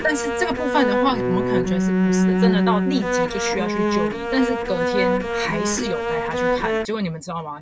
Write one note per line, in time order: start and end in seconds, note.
0.00 0.55 A#3
0.56 1.11 B3
1.11 1.64 B2
1.64 3.01 F#3
3.01 3.29 B3
3.29 3.56 A#3
3.56 4.11 G#3
4.11 4.66 A#3
4.66 5.21 B3
5.21 5.48 A#3
5.50 5.77 G#3
5.79 6.31 A#3
6.31 6.59 B3
6.62 6.85 A3